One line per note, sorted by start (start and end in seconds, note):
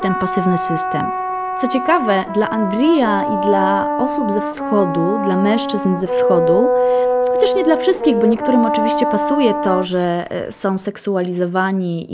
0.00 2.26 F#4
2.26 3.02 E4
3.03 4.55 D4
4.55 6.04 C#4
6.04 7.94 B3
7.97 8.35 A#3
8.36 9.88 D4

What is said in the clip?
ten pasywny system. Co ciekawe, dla Andrija i dla osób ze wschodu, dla mężczyzn ze wschodu, chociaż nie dla wszystkich, bo niektórym oczywiście pasuje to, że e, są seksualizowani